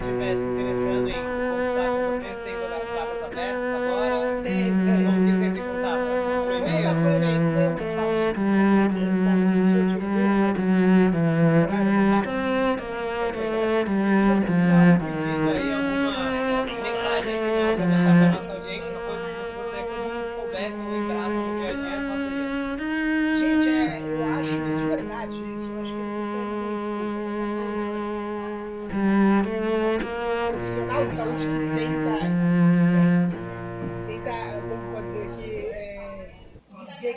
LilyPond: \new Staff \with { instrumentName = "cello" } { \time 4/4 \tempo 4 = 54 b,4 b4 ais4 b4 | fis4 b4 e4 a8 g8 | fis4 g8 fis8 e8 g8 c'8 ais8 | a8 g8 f8 dis8 cis'8 c'8 ais8 a8 |
f8 ais2 gis4 cis'8~ | cis'8 dis'4 dis4 gis4.~ | gis2 g8 a8 ais8 ais,8 | dis4 f4 ais,2 | }